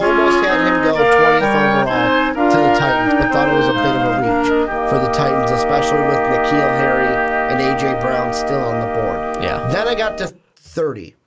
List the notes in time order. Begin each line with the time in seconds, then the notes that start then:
0.00 C#4 F4 G#4 C#5
0.46 C4 D#4 D#5
0.94 A#3 A#4 D5 F5
1.39 G3 C#5 G5
1.85 C4 D#4 C5 G#5
2.33 D4 F4 A#4 F5
2.78 D#4 G5
3.05 D4
3.29 C4 C5
3.49 A#3
3.74 G#3 F5
4.21 A#3 D4 A#4
4.47 D#5
4.66 D#3 A#3 G4